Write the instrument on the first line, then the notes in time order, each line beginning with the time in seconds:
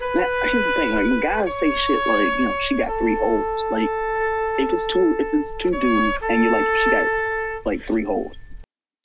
oboe
0.00 B4
1.45 C#5
2.87 A4
5.71 C#5
6.21 A4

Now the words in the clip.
Now here's the thing, like when guys say shit like, you know, she got three holes, like if it's two if it's two dudes and you're like, she got like three holes,